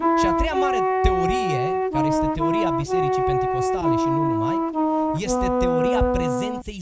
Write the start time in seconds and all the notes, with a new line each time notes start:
0.00 E4
0.49 F#4
1.90 D#4
2.35 E4
2.85 F#4
3.78 E4
4.71 D#4
5.22 B3